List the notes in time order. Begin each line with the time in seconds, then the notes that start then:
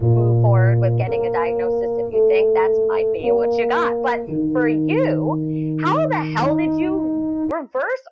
0.00 A#2
1.07 A#3
2.11 A3
3.22 A#3
4.28 D#3
6.41 D#4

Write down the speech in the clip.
move forward with getting a diagnosis if you think that might be what you got. But for you, how the hell did you reverse